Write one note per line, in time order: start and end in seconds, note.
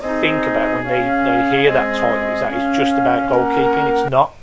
0.00 0.82 C4
0.00 0.84 D#4
0.00 3.28 G#4
0.00 0.82 D#5
0.82 1.64 C#4
0.82 1.66 C#4
0.82 1.65 F5
1.65 2.48 G#3
1.65 2.48 C4
1.65 2.47 D#5
2.48 4.08 C#4
2.48 3.30 C#4
2.48 3.29 F5
3.28 4.08 A#3
3.28 4.08 A#4
3.28 4.08 F#5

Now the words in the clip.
think about when they, they hear that title is that it's just about goalkeeping. It's not.